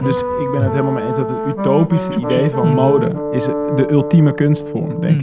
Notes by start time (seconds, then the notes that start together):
0.00 B3
0.64 A3
1.55 G3
1.89 F#3
2.20 D3
2.51 A3
3.11 D3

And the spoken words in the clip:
dus ik ben het helemaal mee eens dat het utopische idee van Mhm. mode is de ultieme kunstvorm, denk